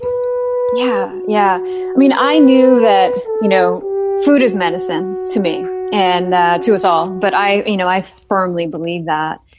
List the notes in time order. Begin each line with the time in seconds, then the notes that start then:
0.00 B4
1.10 F#4
2.16 B4
3.25 A4
3.80 G4
4.36 F#4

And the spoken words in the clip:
Yeah, yeah. I mean, I knew that you know food is medicine to me and uh, to us all, but I, you know, I firmly believe that.